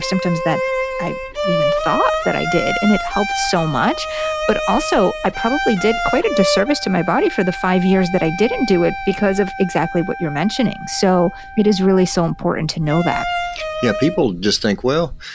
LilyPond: \new Staff \with { instrumentName = "violin" } { \time 4/4 \tempo 4 = 135 c''2. d''4 | dis''4 f''2 g''4 | dis''1 | g''4 f''4 d''4 g''4~ |
g''1~ | g''1~ | g''1~ | g''4 f''4. dis''4. | }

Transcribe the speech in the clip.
symptoms that I even thought that I did. And it helped so much. But also, I probably did quite a disservice to my body for the five years that I didn't do it because of exactly what you're mentioning. So it is really so important to know that. Yeah, people just think, well,